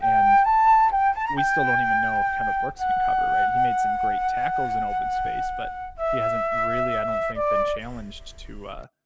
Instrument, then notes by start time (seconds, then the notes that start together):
flute
0.00 G5
0.44 A5
0.91 G5
1.15 A5
1.26 A#5
1.36 G5
2.75 F#5
5.96 E5
7.35 D5